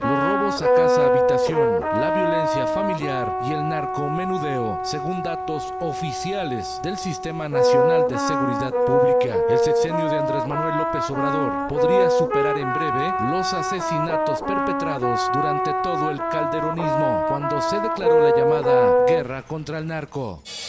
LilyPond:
\new Staff \with { instrumentName = "trombone" } { \time 4/4 \tempo 4 = 100 cis'4 b4. ais8 dis'4~ | dis'4 fis'2.~ | fis'1~ | fis'8 b4 cis'4 b4 ais8~ |
ais8 dis'4 e'4 cis'4 b8~ | b8 gis'8 fis'2 e'8 dis'8 | cis'4 fis'2 e'4 | dis'4 e'4 ais4 b4 | }